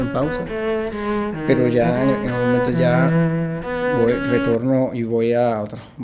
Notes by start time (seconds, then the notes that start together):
0.00 C#4
0.23 B3
0.49 A3
0.91 G#3
1.33 D#3
1.82 E3
1.93 G#3
2.30 B3
2.72 E3
3.62 B3
4.10 C#4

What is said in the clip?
en pausa. Pero ya en, un momento ya voy, retorno y voy a otras